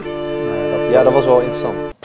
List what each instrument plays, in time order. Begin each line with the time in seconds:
0.00 cello D3, viola F4, violin A4 D5